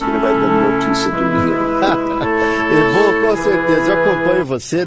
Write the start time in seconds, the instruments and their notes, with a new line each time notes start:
0.00 bassoon A3, clarinet C#4, oboe E4, flute A4
1.10 bassoon G#3, clarinet E4, flute B4
2.20 bassoon A3, oboe A4, flute C#5
3.32 bassoon E3, oboe G#4, flute B4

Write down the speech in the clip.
que ele vai dando notícia de mim aí. eu vou, com certeza. Eu acompanho você,